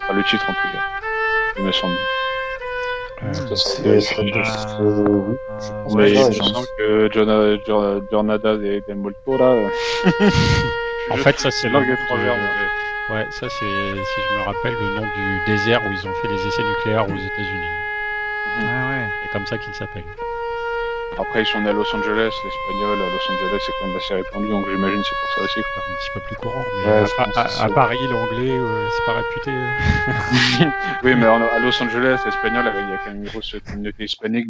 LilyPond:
\new Staff \with { instrumentName = "oboe" } { \time 4/4 \tempo 4 = 58 g'4 a'8 c''4 b'8 c''4~ | c''1~ | c''4 ais'2 gis'4~ | gis'4 cis''8 c''8 ais'8 gis'4 ais'8~ |
ais'8 gis'2. ais'8~ | ais'8 gis'8 ais'8 c''2 cis''8~ | cis''4. b'4~ b'16 ais'16 b'8 ais'8~ | ais'8 gis'4 g'8 gis'4 g'4 | }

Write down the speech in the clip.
Enfin, le titre en tout cas. Il me semble. Euh, c'est ah, ouais, il me semble que Jornada de, Molto là. en fait, ça c'est langue étrangère. ouais, ça c'est si je me rappelle le nom du désert où ils ont fait les essais nucléaires aux États-Unis. Ah ouais. C'est comme ça qu'il s'appelle. Après, ils sont nés à Los Angeles, l'espagnol à Los Angeles c'est quand même assez répandu, donc j'imagine c'est pour ça aussi. C'est un petit peu plus courant, mais à, Paris, l'anglais, euh, c'est pas réputé. Euh. oui, mais à Los Angeles, l'espagnol, il y a quand même une grosse communauté hispanique,